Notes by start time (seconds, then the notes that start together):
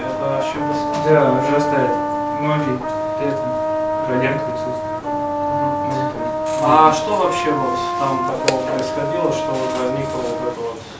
0.00 D#4
0.58 D4
2.82 D#4
5.03 D4
6.15 D#4
7.21 F4
8.36 D#4